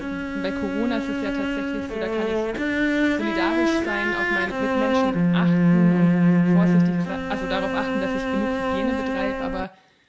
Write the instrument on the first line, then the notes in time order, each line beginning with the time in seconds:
cello
0.00 C#4
1.89 A3
2.57 D4
3.19 E4
3.85 F4
4.49 C4
5.13 F3
7.05 C4